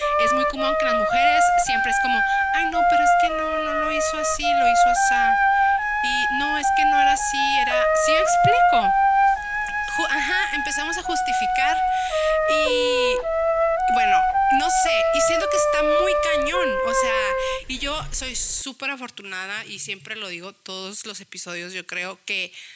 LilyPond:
\new Staff \with { instrumentName = "flute" } { \time 4/4 \tempo 4 = 109 d''4 dis''4 f''4 g''4~ | g''4 f''4 dis''2 | f''4 g''4. gis''4. | g''4 gis''4 dis''4 f''4 |
g''4 gis''2. | fis''2 dis''4 b'4 | e''4 fis''4 g''8 fis''8 e''4 | d''2 c''2 | }